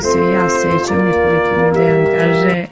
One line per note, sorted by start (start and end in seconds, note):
0.00 0.86 A3
0.00 0.87 C4
0.00 1.69 F4
0.00 0.87 C5
0.87 2.54 A#3
0.87 1.73 A#3
0.87 1.71 D5
1.71 2.54 G3
1.71 2.54 G4
1.71 2.54 E5